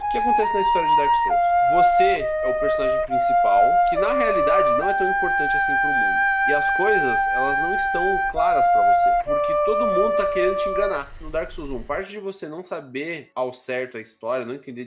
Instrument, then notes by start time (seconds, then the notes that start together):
flute
0.00 G#5
0.42 A#5
1.29 F5
2.17 D#5
3.08 F5
3.95 D5
4.80 G5
8.35 F5
9.25 D5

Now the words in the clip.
O que acontece na história de Dark Souls? Você é o personagem principal, que na realidade não é tão importante assim pro mundo. E as coisas, elas não estão claras pra você, porque todo mundo tá querendo te enganar. No Dark Souls 1, parte de você não saber ao certo a história, não entender